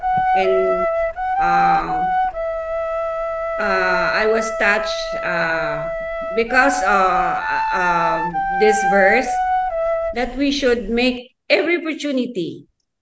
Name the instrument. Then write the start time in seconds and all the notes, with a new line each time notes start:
flute
0.00 F#5
0.42 E5
1.15 F#5
1.35 G5
1.85 F#5
2.32 E5
6.46 F#5
7.38 A5
8.32 G5
9.23 F#5
9.69 E5